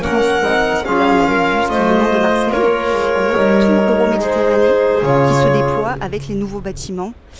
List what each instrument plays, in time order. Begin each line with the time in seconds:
0.00 double bass A#3, trombone C#4, clarinet A#4, violin F#5
0.41 double bass C4, trombone D#4
0.84 double bass C#4, trombone F4, clarinet G#4, violin F5
1.27 clarinet A#4
1.68 double bass A3, clarinet C5, violin D#5
2.50 double bass A#3, clarinet A#4, violin C#5
2.91 double bass G#3
3.35 double bass G3, trombone D#4
4.18 double bass G#3, clarinet G#4, violin C5
5.02 double bass C#3, trombone F4, violin C#5